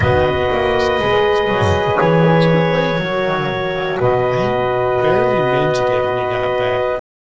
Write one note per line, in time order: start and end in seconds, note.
0.00 0.49 B3
0.00 1.01 F#4
0.00 3.01 B4
0.00 1.98 D#5
0.52 0.99 A#3
0.99 1.48 G#3
0.99 3.01 G#4
1.48 1.97 F#3
1.98 2.98 E3
1.98 3.98 C#5
2.98 3.98 F#3
2.98 6.99 F#4
2.98 3.99 A#4
3.99 5.00 B2
3.99 6.99 B4
3.99 6.99 D#5
5.00 6.99 B3